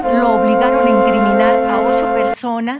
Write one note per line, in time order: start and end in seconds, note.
0.00 2.34 A3
0.00 2.34 C4
0.00 2.34 C5
0.00 2.34 F5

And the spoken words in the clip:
lo obligaron a incriminar a ocho personas